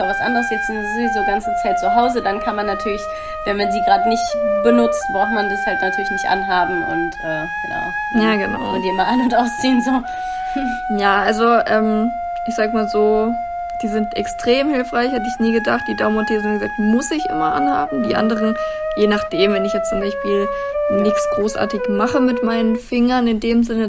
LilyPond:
\new Staff \with { instrumentName = "flute" } { \time 4/4 \tempo 4 = 84 g''4 gis''8 g''8 f''4 dis''4~ | dis''4 f''4 d''4 g''4~ | g''2 gis''2 | ais''4 gis''4 fis''2 |
f''1~ | f''4 fis''8 gis''2~ gis''8 | fis''4 dis''2 e''4 | cis''4 d''4 cis''8 b'4. | }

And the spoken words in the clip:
auch was anderes. Jetzt sind sie so ganze Zeit zu Hause, dann kann man natürlich, wenn man sie gerade nicht benutzt, braucht man das halt natürlich nicht anhaben und äh, genau. Ja, genau. Und die immer an- und ausziehen so. Ja, also, ähm, ich sag mal so, die sind extrem hilfreich, hätte ich nie gedacht. Die Daumenorthesen, wie gesagt, muss ich immer anhaben. Die anderen, je nachdem, wenn ich jetzt zum Beispiel nichts großartig mache mit meinen Fingern in dem Sinne,